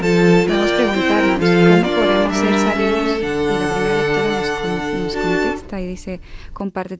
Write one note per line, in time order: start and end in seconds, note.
0.00 0.45 F3
0.00 0.93 F4
0.00 0.47 A4
0.00 0.47 A5
0.47 0.94 A#3
0.47 0.93 D5
0.47 1.39 G5
0.93 1.38 C4
0.93 1.38 E4
0.93 1.16 C5
1.16 1.39 A#4
1.38 1.84 F3
1.38 1.84 F4
1.38 1.81 A4
1.38 1.83 F5
1.81 2.29 A#3
1.81 2.72 D4
1.81 2.27 F4
1.81 2.28 D5
2.29 2.75 G3
2.29 2.76 A#4
2.29 3.20 E5
2.72 3.22 A3
2.72 3.17 C#4
2.72 5.60 A4
3.20 5.12 D3
3.20 5.13 D4
3.20 5.14 F#5
5.12 5.58 D4
5.12 5.58 F#4
5.12 5.60 A5